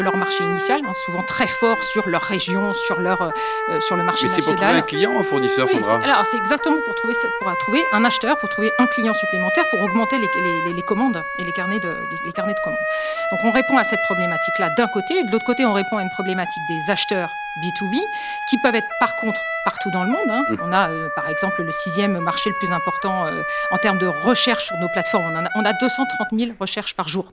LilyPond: \new Staff \with { instrumentName = "trumpet" } { \time 4/4 \tempo 4 = 73 g'4 c''2 ais'4 | a'2 g'4 a'4 | ais'4 c''4 d''4 dis''4 | c''4 cis''2 dis''4 |
e''2 fis''2 | gis''2. e''4 | fis''8 e''8 d''2 cis''4 | d''2 e''4 fis''4 | }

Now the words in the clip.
leur marché initial, hein, souvent très fort sur leur région, sur leur sur le marché Mais c'est pour national. trouver un client, un fournisseur, Oui, Sandra alors c'est exactement pour trouver pour trouver un acheteur, pour trouver un client supplémentaire, pour augmenter les, les, commandes et les carnets de les, les carnets de commandes. Donc on répond à cette problématique-là d'un côté, et de l'autre côté on répond à une problématique des acheteurs B2B qui peuvent être par contre partout dans le monde. hein. Mm. On a euh, par exemple le sixième marché le plus important euh, en termes de recherche sur nos plateformes. On, a, on a 230 000 recherches par jour